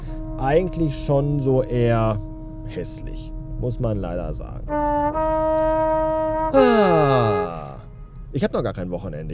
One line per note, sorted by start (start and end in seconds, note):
0.00 4.68 D#4
4.68 5.13 D4
5.13 6.53 D#4
6.55 7.49 G#4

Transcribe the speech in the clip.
Eigentlich schon so eher hässlich, muss man leider sagen. Ah. Ich habe noch gar kein Wochenende.